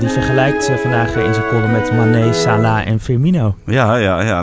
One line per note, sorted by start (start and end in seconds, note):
0.00 0.55 C4
0.00 0.56 D#4
0.00 1.13 G#4
0.00 1.12 G#5
0.56 0.86 C#4
0.56 1.65 E4
0.86 1.13 B3
1.12 1.67 A3
1.12 1.66 C#5
1.12 2.20 F#5
1.66 2.20 B3
1.66 2.21 D#4
1.66 1.92 B4
1.92 2.19 A4
2.20 2.75 E3
2.20 2.77 B3
2.20 2.75 G#4
2.20 2.75 E5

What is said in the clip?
Die vergelijkt ze vandaag in zijn column met Mané, Salah en Firmino. Ja, ja, ja.